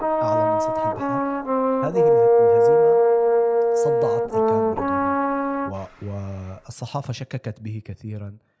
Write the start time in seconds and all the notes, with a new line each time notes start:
0.00 D#4
0.98 C#4
1.44 C4
1.90 A#3
4.29 A3
4.78 C#4